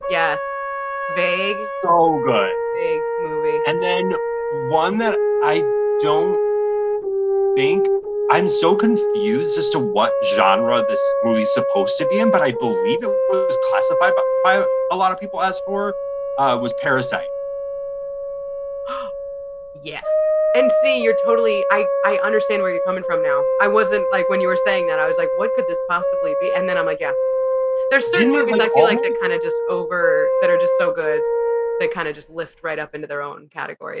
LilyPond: \new Staff \with { instrumentName = "horn" } { \time 4/4 \tempo 4 = 60 cis''2 ais'2~ | ais'4 gis'2 g'4 | gis'2 cis''2 | c''8 ais'8 c''2 cis''4~ |
cis''1 | dis''4 cis''2 c''4~ | c''2 cis''4 c''4 | ais'2 c''4 ais'4 | }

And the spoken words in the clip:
Yes. Vague. so good. Vague movie. And then one that I don't think I'm so confused as to what genre this movie's supposed to be in, but I believe it was classified by, by a lot of people as horror. Uh, was Parasite. Yes. And see, you're totally I I understand where you're coming from now. I wasn't like when you were saying that, I was like, what could this possibly be? And then I'm like, yeah. There's certain Didn't movies like, I feel like that almost- kind of just over that are just so good that kind of just lift right up into their own category.